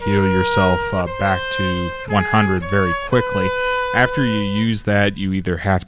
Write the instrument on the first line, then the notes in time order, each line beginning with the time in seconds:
oboe
0.00 A#4
1.06 C5
2.08 G#4
2.61 C#5
3.10 B4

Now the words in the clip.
heal yourself uh, back to 100 very quickly. After you use that, you either have